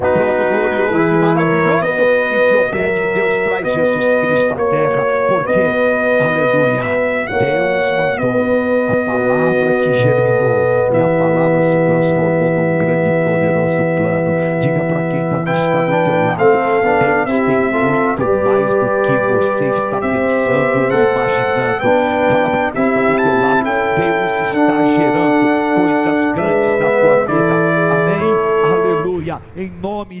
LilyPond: <<
  \new Staff \with { instrumentName = "trumpet" } { \time 4/4 \tempo 4 = 66 b'4. cis''8 dis''4 e''4 | dis''4 cis''4 dis''4. e''8 | fis''4 dis''2. | e''1~ |
e''4 g''4 f''4 e''4 | d''2 e''4 fis''4 | g''4 e''8 a''8 g''4 fis''4~ | fis''4 e''4 d''4 cis''4 | }
  \new Staff \with { instrumentName = "horn" } { \time 4/4 fis'4 gis'8 ais'8 b'4 ais'4 | b'4 cis''4 b'2 | cis''4 b'4 fis'4 a'4 | g'1~ |
g'4 b'4 a'4 g'8 a'8 | b'2 c''2 | b'4 g'4 a'2~ | a'4 b'4 a'8 gis'8 a'4 | }
  \new Staff \with { instrumentName = "trombone" } { \time 4/4 dis'4 e'4 fis'2~ | fis'1~ | fis'2 b2~ | b1~ |
b4 e'8 d'8 c'8 d'8 e'8 f'8 | g'2. a'4 | d'4 e'2 d'4~ | d'4. b8 e'2 | }
  \new Staff \with { instrumentName = "tuba" } { \time 4/4 b4 e4 b4 fis4 | b4 ais4 b2 | ais4 b2 b,4 | e1~ |
e2 a8 b8 c'4 | g2 c'8 b8 a4 | b4 c'4 cis'4 d'4~ | d'4 gis4 e4 a4 | }
>>